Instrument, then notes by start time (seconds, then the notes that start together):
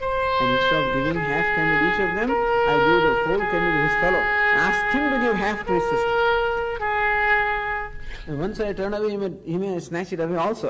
oboe
0.00 C5
1.14 G#4
2.27 A#4
3.38 G#4
5.66 A#4
6.79 G#4